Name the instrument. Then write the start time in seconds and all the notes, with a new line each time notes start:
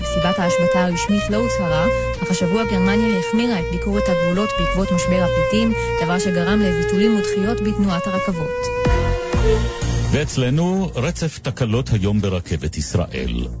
violin
0.00 D5
0.41 C5
0.91 A#4
1.08 D#5
1.31 C5
2.15 A#4
3.92 C5
4.35 C#5
4.83 C5
5.69 A#4
6.11 G#4
7.88 C#5
8.32 B4
9.40 A4